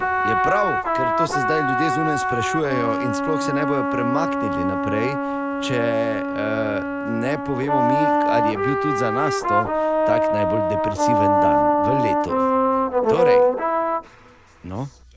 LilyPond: \new Staff \with { instrumentName = "trombone" } { \time 4/4 \tempo 4 = 137 fis'2 e'4 fis'4~ | fis'2 cis'2~ | cis'1~ | cis'1~ |
cis'4. d'2 g'8~ | g'4. f'8 dis'2~ | dis'4 d'2. | c'4. b16 a16 b4 e'4 | }